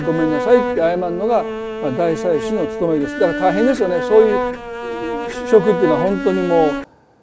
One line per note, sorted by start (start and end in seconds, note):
0.00 0.76 B3
0.79 3.01 A3
3.01 3.77 D4
3.79 4.54 B3
4.54 5.30 A#3
5.32 6.07 B3
6.07 6.83 C#4